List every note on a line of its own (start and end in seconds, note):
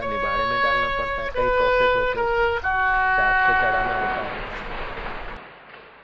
0.00 1.30 C#5
1.34 2.16 B4
2.16 2.59 A#4
2.63 4.37 F#4